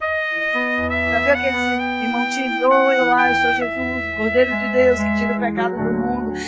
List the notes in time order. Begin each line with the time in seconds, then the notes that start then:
0.00 D#5
0.89 E5
1.34 F#5
1.79 G5
2.70 F#5
3.17 G5
3.61 E5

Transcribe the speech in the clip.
Já viu aqueles irmão tímido? eu lá, eu sou Jesus, o Cordeiro de Deus que tira o pecado do mundo.